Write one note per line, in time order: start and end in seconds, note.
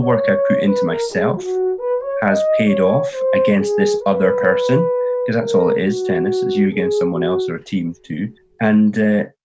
0.00 0.66 C#5
0.66 0.88 B4
0.88 1.10 A#4
1.11 1.34 G#4
1.36 1.78 F#4
1.78 2.00 B4
2.00 2.23 C#5
2.24 2.66 D#5
2.66 3.11 C#5
3.11 3.56 C5
3.56 4.00 G#4
4.00 5.34 B4
5.37 5.82 A#4
5.82 6.71 F#4
6.72 7.12 G#4
7.12 7.57 F#4